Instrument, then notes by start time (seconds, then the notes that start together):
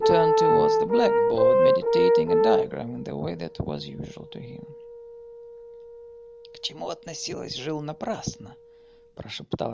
horn
0.00 A4
0.89 A#4
1.36 C5
1.82 A#4
2.27 A4
2.69 A#4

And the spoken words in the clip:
turned towards the blackboard, meditating a diagram in the way that was usual to him. «К чему относилась «жил напрасно»?»– прошептал